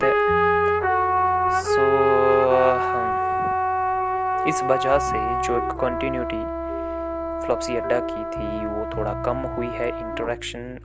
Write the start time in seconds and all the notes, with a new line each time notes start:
0.00 G#4
0.82 F#4
1.64 G#4
2.49 F#4
5.76 E4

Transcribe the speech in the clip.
द सो इस वजह से जो एक कंटिन्यूटी फ्लॉप्सी अड्डा की थी वो थोड़ा कम हुई है। इंटरेक्शन